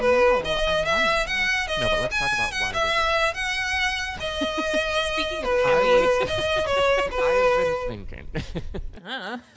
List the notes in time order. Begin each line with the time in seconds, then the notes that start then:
0.00 B4
0.44 D#5
0.85 E5
1.26 F#5
1.67 D#5
2.11 G#5
2.51 F#5
2.73 E5
3.34 F#5
4.19 D#5
5.43 B4
6.27 D#5
6.66 C#5
7.11 B4